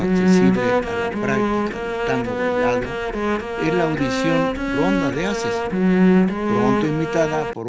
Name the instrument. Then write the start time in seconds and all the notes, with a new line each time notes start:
cello
0.00 F#3
0.55 B3
0.83 A#3
1.14 G#3
1.71 A#3
2.25 B3
2.84 A#3
3.13 G#3
3.40 A#3
3.98 C4
4.56 C#4
5.13 A#3
5.71 F#3
6.29 G#3
6.84 A#3